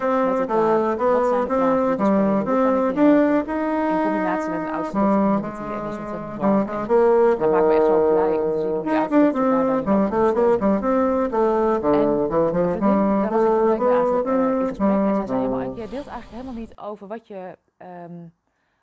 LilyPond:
\new Staff \with { instrumentName = "bassoon" } { \time 4/4 \tempo 4 = 122 c'4 a4 b4 c'4 | g4 c'4 d'4 dis'4~ | dis'2 g4 gis4~ | gis4 g8 gis8 ais4 dis4~ |
dis2 dis'8 d'8 c'4 | g8 a8 ais8 g8 c'4 a4 | d4 e8 f8 g4 a4 | b4 c'4 g4 c4 | }